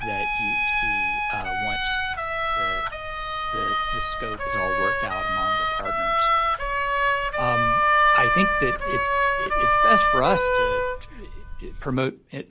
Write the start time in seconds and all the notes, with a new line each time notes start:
0.00 G#5
1.44 F#5
2.17 E5
2.91 D#5
4.38 C#5
5.09 D#5
5.84 E5
6.58 C#5
7.32 D5
8.80 C#5
9.49 D5
10.23 B4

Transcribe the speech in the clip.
that you see uh, once the the the scope is all worked out among the partners. Um, I think that it's it's best for us to, promote